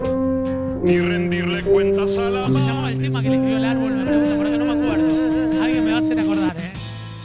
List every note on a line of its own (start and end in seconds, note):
0.00 0.80 C4
0.81 1.62 F3
1.64 2.45 G3
2.45 3.24 C3
3.24 4.05 C4
4.05 4.86 D4
4.87 6.49 D#4